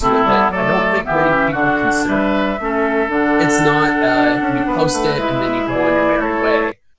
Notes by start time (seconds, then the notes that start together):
0.00 A3 C4 E4 A4
0.24 G3 B3
0.49 F#3 A3 A4 D5
1.04 E3 B3 G4 E5
1.28 C#4
1.51 D3 D4 F#4 F#5
2.07 G3 B4 E5
2.59 A3 C#4 A4
3.09 D3 D4 F#5
4.12 D4
4.41 C#4
4.65 B3 B4
4.92 A3
5.17 G#3 E4 E5
5.66 E3 G#4 D5
6.19 A3 A4 C#5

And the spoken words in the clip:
to it that I don't think many people consider it's not uh, you post it and then you go on your merry way.